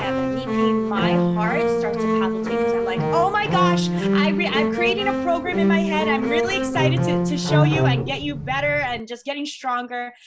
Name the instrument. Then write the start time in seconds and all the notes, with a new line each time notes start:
double bass
0.00 C4
0.47 A3
1.00 F3
1.48 A#3
1.96 A3
2.48 A#3
2.97 D#3
3.49 F3
3.98 G3
4.53 A3
4.73 A#3
4.97 C4
5.52 G3
5.98 A3
6.25 A#3
6.51 C4
6.75 C3
6.97 F3
7.48 D3
7.73 C3